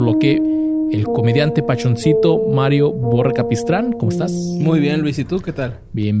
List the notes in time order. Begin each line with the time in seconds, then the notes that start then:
0.00 D#4
1.04 A#3
2.01 A3
3.02 A#3
4.02 F3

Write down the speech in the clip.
lo que el comediante pachoncito Mario Borre Capistrán, ¿cómo estás? Muy bien, Luis. ¿Y tú qué tal? Bien,